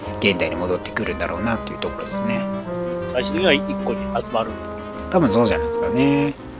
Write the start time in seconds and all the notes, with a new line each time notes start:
0.00 G#2
1.07 G#3
2.10 G3
2.64 F3
3.17 G3
4.20 G#3
5.25 A#3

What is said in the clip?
現代に戻ってくるんだろうなというところですね。最終的には一個に集まる。多分そうじゃないですかね。